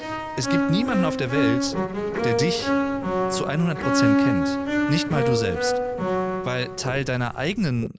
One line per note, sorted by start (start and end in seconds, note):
0.00 0.42 D#4
0.42 0.86 C#4
0.87 1.29 C4
1.29 1.72 C#4
1.74 1.93 F#3
1.93 2.15 G#3
2.17 2.61 A#3
2.61 3.02 C#4
3.02 3.78 F#3
3.81 4.66 C#4
4.66 5.10 D4
5.11 5.55 A#3
5.55 5.98 B3
5.98 6.85 F#3